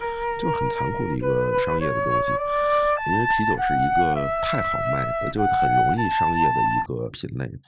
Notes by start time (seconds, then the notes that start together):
0.00 A#4
1.21 B4
1.80 C#5
2.38 D5
2.96 A5
3.56 F#5
4.14 E5
5.36 F#5
5.96 A5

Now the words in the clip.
就是很残酷的一个商业的东西。因为啤酒是一个太好卖的，就很容易商业的一个品类，